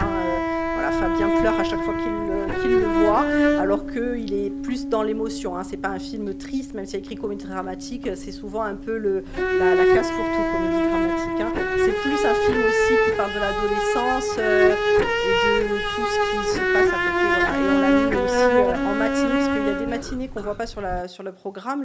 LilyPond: \new Staff \with { instrumentName = "cello" } { \time 4/4 \tempo 4 = 96 e'1 | fis'8 e'8 d'4 cis'2~ | cis'1~ | cis'2. fis'4 |
e'2~ e'8 fis'8 gis'4 | a'4 gis'2 fis'8 gis'8 | ais'4 gis'4. fis'8 f'4 | cis'4 b4 cis'2 | }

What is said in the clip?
hein. Euh, voilà, Fabien pleure à chaque fois qu'il le, voit, alors qu'il est plus dans l'émotion. Hein. C'est pas un film triste, même s'il y a écrit comédie dramatique, c'est souvent un peu le, la, la casse fourre-tout, comédie dramatique. hein. C'est plus un film aussi qui parle de l'adolescence. euh, et de tout ce qui se passe à côté. Voilà. Et on l'a mis aussi euh, en matinée, parce qu'il y a des matinées qu'on ne voit pas sur, la, sur le programme.